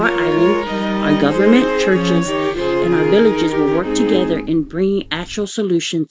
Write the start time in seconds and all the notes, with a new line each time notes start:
0.00 A#3 F4 A#4 C#5
0.34 G#3
0.65 G3 D#4 D#5
1.26 G#3 G#4 C5
1.59 C4
1.92 F3 C#4 C#5
2.25 D#3 D#4 G4
2.53 C#3 F4 G#4 C5
2.90 A#4
3.16 D#3 D#4
3.51 G4
3.68 C#4
3.81 G#2 C4 D#4 G#4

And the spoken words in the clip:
our island, our government, churches, and our villages will work together in bringing actual solutions